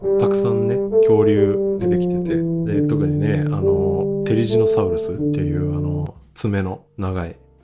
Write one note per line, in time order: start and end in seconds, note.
0.02 0.90 G3
0.90 1.35 A3
1.35 1.80 G3
1.80 2.25 F3
2.25 2.69 E3
2.69 3.59 D3
3.60 4.49 G3
4.49 5.16 A3
5.16 6.06 D3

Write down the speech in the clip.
たくさんね、恐竜出てきてて。で、特にね、あの、テリジノサウルスっていうあの、爪の長い